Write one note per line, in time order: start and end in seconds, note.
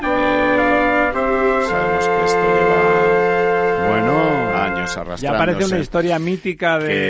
0.00 1.13 B3
0.00 1.11 D4
0.00 1.13 D5
0.00 0.57 G5
0.57 1.12 F5
1.12 1.69 C4
1.12 1.65 G4
1.12 5.03 C5
1.12 1.68 E5
1.65 5.03 F3
1.65 4.98 A4
1.65 5.01 F5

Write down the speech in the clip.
Eh, sabemos que esto lleva Bueno, años ya arrastrándose. parece una historia mítica de, que,